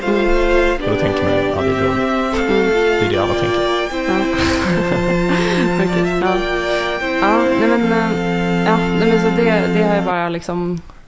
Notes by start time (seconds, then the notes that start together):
0.00 A3 F4 C5 F5
0.76 B3 D4 G4 D5
1.57 C4 E5
2.31 A3 A4 F5
2.73 F4
3.12 A#3 D5 G5
3.90 C4 E4 C5
4.66 F3 F4 A5
5.87 D5
6.04 E5
6.24 A#3 D5 G5
7.00 C4 E4 C5
7.38 F5
7.80 F3 C4 A4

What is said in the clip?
mm, Och då tänker man ju, ja det är beroende. mm. Det är det alla tänker. Ja. Okej, ja. Ja, nej men, eh, ja, nej men så det, det har jag bara liksom